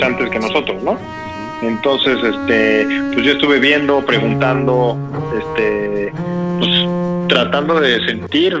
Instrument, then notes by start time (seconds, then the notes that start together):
double bass
0.00 F#3
1.00 D#4
2.08 C#4
4.11 C#3
5.17 D#3
6.17 F3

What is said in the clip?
antes que nosotros, ¿no? Entonces, este, pues yo estuve viendo, preguntando, este, pues tratando de sentir,